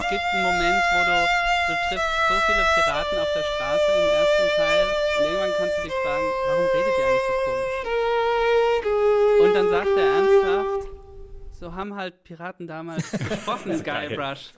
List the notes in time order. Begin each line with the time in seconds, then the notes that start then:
0.00 F5
1.95 E5
2.92 D5
5.88 C5
7.84 A#4
8.83 G#4
9.83 G4